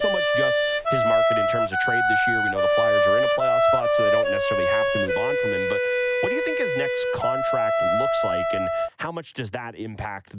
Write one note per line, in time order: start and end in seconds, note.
0.00 0.83 D5
0.84 1.69 E5
1.71 2.55 F#5
2.55 3.38 D5
3.38 3.81 E5
3.81 4.23 D5
4.23 5.07 C#5
5.07 7.18 B4
7.20 8.88 E5